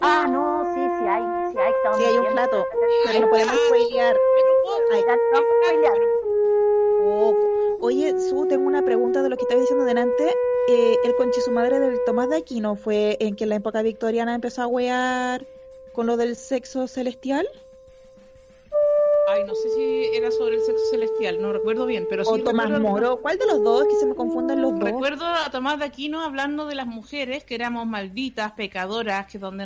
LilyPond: \new Staff \with { instrumentName = "horn" } { \time 4/4 \tempo 4 = 77 f'2 c''4. ais'8 | a'8 ais'8 c''4 ais'2 | gis'2 fis'2 | b'1 |
c''1~ | c''1 | d''4 a'2.~ | a'2 gis'4 e'4 | }